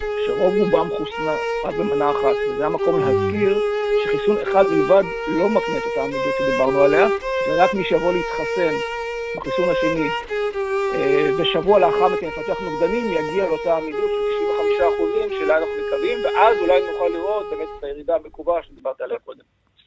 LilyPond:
\new Staff \with { instrumentName = "violin" } { \time 4/4 \tempo 4 = 108 gis'2 ais'4 gis'4~ | gis'4 g'4 gis'2 | g'4 ais'2 c''4 | g'4 c''4 ais'2~ |
ais'4 c''4 ais'8 gis'8 g'4~ | g'4 gis'4 ais'2~ | ais'4 gis'2~ gis'8 g'8 | gis'1 | }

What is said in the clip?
שרוב רובם חוסנה רק במנה אחת, וזה המקום להזכיר שחיסון אחד בלבד לא מקנה את אותה עמידות שדיברנו עליה, ורק מי שיבוא להתחסן בחיסון השני אה, ושבוע לאחר מכן יפתח נוגדנים, יגיע לאותה עמידות של 95 אחוזים, שלה אנחנו מקווים, ואז אולי נוכל לראות באמת את הירידה המקווה שדיברת עליה קודם.